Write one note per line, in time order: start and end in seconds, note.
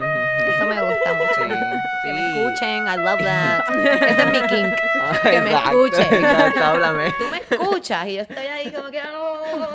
0.00 0.73 D#5
0.75 1.49 E5
1.50 2.96 F#5
2.96 3.69 E5
3.69 4.40 D#5
4.40 5.12 E5
5.12 5.48 D#5
5.53 7.32 C#5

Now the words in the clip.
Eso me gusta mucho. Sí, Que me escuchen, I love that. Ese es mi kink. Ah, que me exacto, escuchen. Exacto, háblame. Tú me escuchas y yo estoy ahí como que